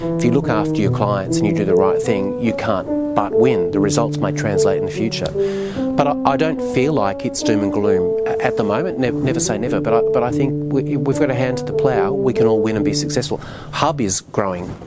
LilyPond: \new Staff \with { instrumentName = "tuba" } { \time 4/4 \tempo 4 = 146 e4 dis4 b,4 e4 | a4 b4 cis'4 d'4 | a4 d2 a4 | fis4 g4 c'2 |
b4 cis'4 d'4 a4~ | a2 d8 e8 fis8 d8 | a4 d2 d'8 cis'8 | b8 a8 g4 a4 d4 | }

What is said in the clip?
If you look after your clients and you do the right thing, you can't but win. The results may translate in the future. But I, I don't feel like it's doom and gloom at the moment. Ne- never say never. But I, but I think we, have got a hand to the plough. We can all win and be successful. Hub is growing,